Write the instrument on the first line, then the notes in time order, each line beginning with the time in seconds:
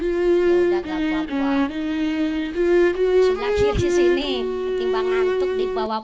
viola
0.00 F4
0.84 D#4
1.29 C#4
1.69 D#4
2.54 F4
2.94 F#4
3.35 G#4
3.78 F4
4.22 F#4